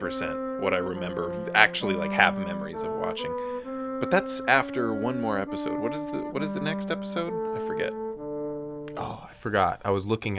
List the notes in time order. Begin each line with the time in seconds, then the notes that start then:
0.00 C4
0.92 F3
1.79 G3
2.71 A3
3.15 B3
3.63 C4
4.55 C#4
5.45 D4
6.34 G3
7.25 A3
8.15 D3